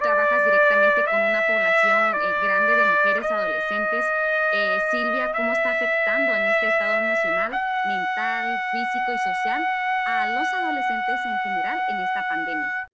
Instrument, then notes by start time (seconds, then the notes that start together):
trumpet
0.00 D5
1.06 E5
2.12 D5
3.21 D#5
5.33 E5
7.51 F#5